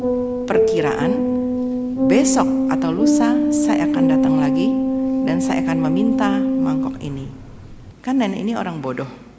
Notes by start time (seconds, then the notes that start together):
0.00 B3
0.51 A3
0.98 B3
1.96 C4
2.97 D4
3.93 C4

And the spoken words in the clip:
perkiraan besok atau lusa saya akan datang lagi dan saya akan meminta mangkok ini. Kan nenek ini orang bodoh,